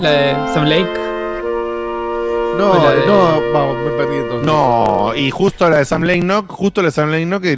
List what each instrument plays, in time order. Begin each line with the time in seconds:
0.00 bassoon A3, clarinet C4, oboe C5, flute F5
0.72 clarinet F4, flute D#5
1.40 bassoon A#3, oboe A#4, flute D5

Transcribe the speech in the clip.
La de Sam Lake. No, O la de- no, vamos, me perdí entonces. No, y justo la de Sam Lane Knock, justo la de Sam Lane Knock que,